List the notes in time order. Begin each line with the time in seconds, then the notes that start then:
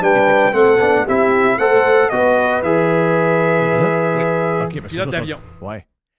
0.00 G3 D4 B4 G5
0.52 A3 C4 A4 F#5
0.79 B3 D4
1.04 C4 E4 G4 E5
1.57 A3 A4 C5 F#5
2.09 B3 F#4 B4 D#5
2.62 E3 G#4 E5